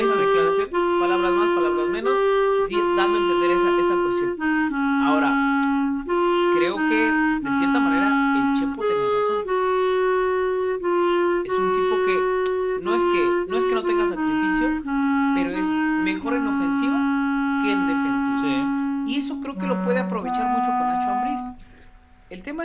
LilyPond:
\new Staff \with { instrumentName = "clarinet" } { \time 4/4 \tempo 4 = 89 g'4 f'2 g'4 | f'2~ f'8 dis'8 cis'4~ | cis'4 f'4 dis'4 cis'4~ | cis'4 gis'4 fis'2 |
f'4 fis'2 f'4 | fis'8 f'8 dis'4 cis'4 dis'4 | cis'1~ | cis'4 fis4 b2 | }